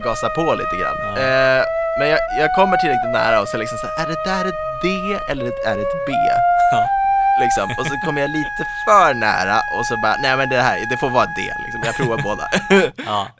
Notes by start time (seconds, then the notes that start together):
0.00 D#5
1.52 E5
2.27 F#5
3.03 E5
3.42 D#5
5.35 C#5
6.10 F5
6.84 G5
7.61 G#5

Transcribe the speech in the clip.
gasa på lite grann. Ja. Eh, men jag, jag kommer tillräckligt nära och så liksom så här, är det där ett D eller ett, är det ett B? Ja. Liksom, och så kommer jag lite för nära och så bara, nej men det här, det får vara det liksom, jag provar båda. Ja.